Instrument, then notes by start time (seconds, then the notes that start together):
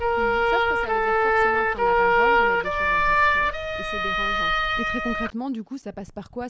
oboe
0.00 A#4
0.87 A4
1.77 A#4
2.64 D5
3.52 D#5